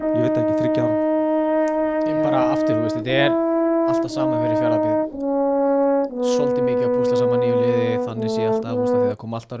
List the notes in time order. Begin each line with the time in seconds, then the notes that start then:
0.00 D#4
3.07 E4
4.07 D#4
5.11 C#4
6.09 B3
8.14 A3
8.65 B3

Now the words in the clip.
ég veit það ekki, þryggja ára. Ég bara aftur, þú veist, þetta er alltaf sama fyrir fjárðabíð svolítið mikið að púsla saman nýju liði þannig sé alltaf, að því það kom alltaf